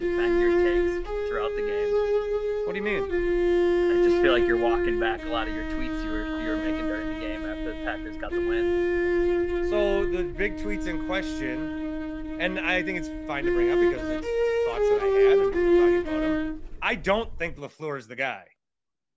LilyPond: \new Staff \with { instrumentName = "viola" } { \time 4/4 \tempo 4 = 116 f'2 gis'2~ | gis'4. g'8 f'2~ | f'2 dis'2~ | dis'1 |
f'1 | dis'1~ | dis'2 f'4 dis'8 ais'8~ | ais'8 gis'8 g'4 f'4 dis'4 | }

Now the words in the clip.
defend your takes throughout the game. What do you mean? I just feel like you're walking back a lot of your tweets you were you were making during the game after the Packers got the win. So the big tweets in question, and I think it's fine to bring up because it's thoughts that I had, and we're talking about them. I don't think Lafleur is the guy.